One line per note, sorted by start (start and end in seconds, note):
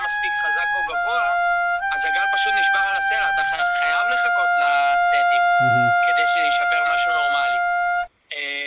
0.00 0.90 G#5
0.90 1.80 F5
1.80 3.57 G5
3.57 8.05 F5